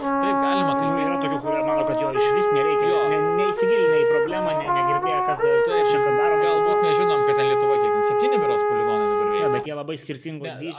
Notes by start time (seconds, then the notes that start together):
0.00 C#4
1.42 D#4
2.14 G#4
3.56 A#4
4.28 D#4
4.66 F4
5.01 F#4
5.38 A#4
5.70 G#4